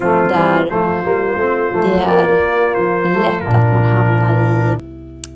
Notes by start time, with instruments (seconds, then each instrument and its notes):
0.00 tuba F3, trombone A3, horn C4, trumpet F4
0.32 tuba E3, trombone G3
0.69 tuba F3, trombone A3, horn F4, trumpet C5
1.04 tuba G3, trombone A#3
1.36 tuba A3, trombone C4
1.72 tuba F3, trombone A3
2.06 tuba A#3, trombone A#3, trumpet D5
2.74 tuba F3, trumpet C5
3.11 trombone A3
3.40 trumpet A#4
3.46 tuba A#2, trombone D4